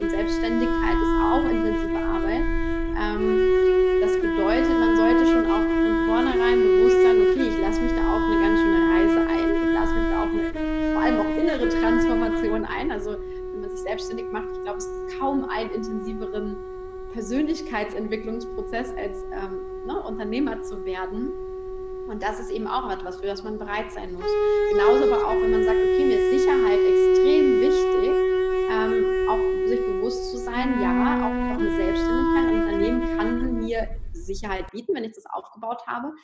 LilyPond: \new Staff \with { instrumentName = "viola" } { \time 4/4 \tempo 4 = 57 e'2. fis'4 | e'2 fis'4 e'4~ | e'2 dis'4 e'4 | fis'1~ |
fis'1~ | fis'2. gis'4 | fis'1~ | fis'4 b4 e'2 | }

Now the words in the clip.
und Selbstständigkeit ist auch intensive Arbeit. Ähm, das bedeutet, man sollte schon auch von vornherein bewusst sein, okay, ich lasse mich da auf eine ganz schöne Reise ein. Ich lasse mich da auf eine vor allem auch innere Transformation ein. Also wenn man sich selbstständig macht, ich glaube, es gibt kaum einen intensiveren Persönlichkeitsentwicklungsprozess als ähm, ne, Unternehmer zu werden. Und das ist eben auch etwas, für das man bereit sein muss. Genauso aber auch, wenn man sagt, okay, mir ist Sicherheit extrem wichtig, ähm, auch sich bewusst zu sein, ja, auch, auch eine Selbstständigkeit, ein Unternehmen kann mir Sicherheit bieten, wenn ich das aufgebaut habe.